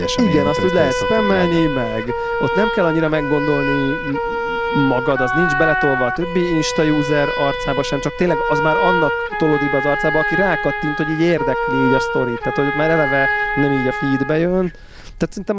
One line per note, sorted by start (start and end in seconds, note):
0.00 2.07 B4
2.07 3.11 A#4
3.12 4.13 B4
4.13 5.14 A#4
5.14 6.18 F#4
6.20 8.27 B4
8.27 9.30 A#4
9.30 11.37 G#4
11.37 12.40 A#4
12.40 14.47 G#4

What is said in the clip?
esemény. Igen, azt úgy lehet spammelni, meg ott nem kell annyira meggondolni magad, az nincs beletolva a többi Insta user arcába sem, csak tényleg az már annak tolódik be az arcába, aki rákattint, hogy így érdekli így a sztorit. Tehát, hogy ott már eleve nem így a feedbe jön. Tehát szerintem